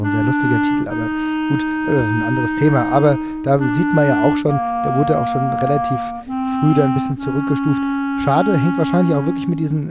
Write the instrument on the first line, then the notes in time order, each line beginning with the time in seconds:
clarinet
0.00 D4
0.86 D#4
3.55 D4
4.45 A#3
6.25 C4
7.16 C#4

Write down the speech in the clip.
ein sehr lustiger Titel, aber gut, äh, ein anderes Thema. Aber da sieht man ja auch schon, da wurde auch schon relativ früh da ein bisschen zurückgestuft. Schade, hängt wahrscheinlich auch wirklich mit diesen